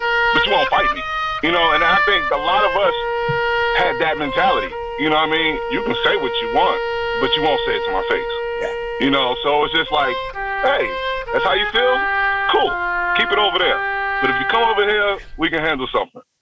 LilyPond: \new Staff \with { instrumentName = "oboe" } { \time 4/4 \tempo 4 = 128 ais'4 c''8 d''8 dis''4 d''4~ | d''4 c''4 ais'2~ | ais'4 c''4 ais'2~ | ais'1~ |
ais'1~ | ais'4 c''4 g'4 c''4 | ais'8 gis'8 g'2 f'4~ | f'4 g'2. | }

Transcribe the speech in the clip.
but you won't fight me. You know, and I think a lot of us had that mentality. You know what I mean? You can say what you want, but you won't say it to my face. Yeah. You know, so it's just like, hey, that's how you feel? Cool. Keep it over there. But if you come over here, we can handle something.